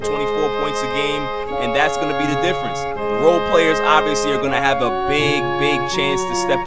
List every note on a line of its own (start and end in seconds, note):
0.00 1.48 G#3
0.00 4.82 G#4
0.00 1.46 C5
0.00 1.46 D#5
1.46 2.23 C#4
1.46 2.95 C#5
1.46 2.97 F5
2.23 2.94 C#3
2.94 4.42 G#3
2.94 4.44 C5
2.94 4.44 D#5
4.43 5.17 C#4
4.43 6.66 C#5
4.43 4.80 F5
4.80 5.17 F#4
4.80 5.17 F#5
5.17 5.91 C#3
5.17 5.91 F4
5.17 5.92 G#5
5.91 6.65 F#3
5.91 6.27 F#4
5.91 6.66 A#5
6.27 6.65 F4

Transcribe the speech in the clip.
24 points a game, and that's going to be the difference. The role players obviously are going to have a big, big chance to step